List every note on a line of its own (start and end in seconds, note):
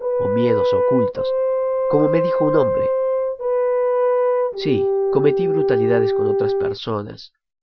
0.00 1.13 B4
1.15 3.39 C5
3.39 4.52 B4
4.53 6.77 G4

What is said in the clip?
o miedos ocultos, como me dijo un hombre. Sí, cometí brutalidades con otras personas,